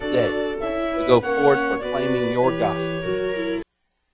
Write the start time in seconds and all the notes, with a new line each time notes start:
0.00 D4 F#4 A4 D5
0.60 C#4 E4 E5
0.92 B4
1.21 A#3 C#4 C#5 F#5
1.79 B3 F#4 B4 D5
2.40 E3 G4 C#5
3.02 F#3 F#4 A#4
3.35 E4